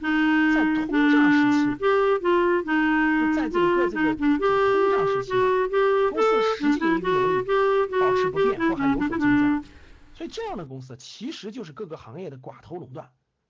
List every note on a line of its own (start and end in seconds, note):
0.00 0.88 D#4
0.89 1.77 D4
1.79 2.21 G4
2.21 2.64 F4
2.64 3.51 D#4
3.51 3.92 F4
3.92 4.13 D#4
4.18 4.39 D4
4.39 5.26 G4
5.27 5.69 F#4
5.69 6.13 G4
6.14 6.58 A4
6.59 6.77 D4
6.77 6.99 E4
7.01 7.45 F#4
7.45 7.89 G4
7.89 8.32 F#4
8.33 8.55 G4
8.56 8.75 E4
8.75 8.97 C#4
8.97 9.08 D4
9.10 9.18 E4
9.18 9.62 D4